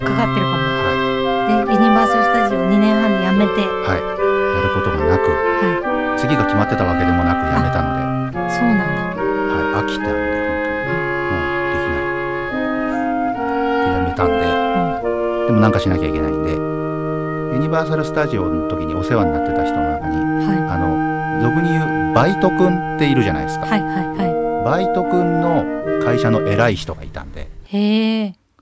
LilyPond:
<<
  \new Staff \with { instrumentName = "flute" } { \time 4/4 \tempo 4 = 72 e''4. f''8 g''8 f''8 e''4 | d''2 c''4 d''4 | dis''2 cis''2 | c''4 cis''2 dis''8 f''8 |
fis''4 f''4 d''4 dis''4~ | dis''2. f''4 | g''1~ | g''4 f''4.~ f''16 dis''4~ dis''16 | }
  \new Staff \with { instrumentName = "oboe" } { \time 4/4 c''2 d''4 c''4~ | c''4 b'4 a'4 g'4~ | g'2 gis'4 ais'4 | gis'1 |
ais'4 c''4 ais'2~ | ais'1~ | ais'1~ | ais'1 | }
  \new Staff \with { instrumentName = "clarinet" } { \time 4/4 g'1 | a'4 g'4. f'8 dis'8 d'8 | c'2 ais8 gis8 dis'4~ | dis'4 f'2 dis'4 |
cis'4 c'4 f'4 g'4~ | g'2. d'4 | dis'1~ | dis'2 d'4 g'4 | }
  \new Staff \with { instrumentName = "tuba" } { \time 4/4 c4 c'4 b4 c'4 | fis4 g4 a4 b4 | c'4 c4 f4 g4 | gis4 cis2 c'4 |
ais4 a4 ais4 dis4~ | dis2 dis'4 ais4 | dis1~ | dis4 ais2 dis4 | }
>>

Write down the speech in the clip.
かかってるかも。はい。でユニバーサル・スタジオ2年半で辞めてはい。やることがなく、はい次が決まってたわけでもなくやめたので、そうなんだ。はい。飽きたんで、本当に。あもうできない。ってやめたんで、うんでもなんかしなきゃいけないんで、ユニバーサル・スタジオの時にお世話になってた人の中に、はいあの、俗に言うバイト君っているじゃないですか。はいはいはい。バイト君の会社の偉い人がいたんで、へえ。